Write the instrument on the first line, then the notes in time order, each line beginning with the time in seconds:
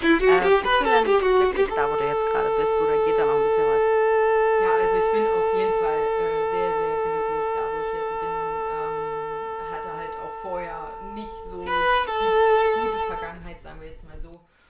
violin
0.02 E4
0.20 F#4
0.42 G4
0.64 B4
0.84 A4
1.05 G4
1.21 F#4
1.56 G4
1.69 A4
11.66 B4
12.06 A4